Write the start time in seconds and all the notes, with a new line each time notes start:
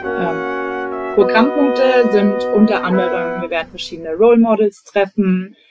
0.00 A#3 C#4 F#4 F#5
0.91 E5
1.16 B3 D#5
2.88 E4 B4 F#5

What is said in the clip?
Ähm, Programmpunkte sind unter anderem, wir werden verschiedene Role Models treffen,